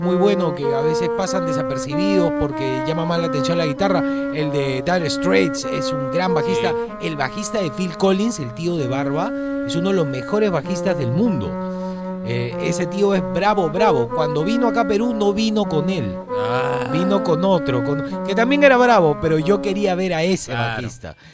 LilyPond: \new Staff \with { instrumentName = "bassoon" } { \time 4/4 \tempo 4 = 96 f4 ais4 c'4 d'4 | dis'4 c'4 cis'4 cis4 | cis'4 c'4 ais4 gis4~ | gis2 cis'2~ |
cis'4 f4 fis2 | f4 fis8 gis8 ais8 b8 cis'4 | cis4 fis4 b4 c'4 | cis'4 fis4 gis4 cis4 | }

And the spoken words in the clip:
muy bueno que a veces pasan desapercibidos porque llama más la atención la guitarra. El de Dire Straits es un gran bajista. Sí. El bajista de Phil Collins, el tío de Barba, es uno de los mejores bajistas del mundo. Eh, ese tío es bravo, bravo. Cuando vino acá a Perú no vino con él, Ah. vino con otro, con, que también era bravo, pero yo quería ver a ese Claro. bajista.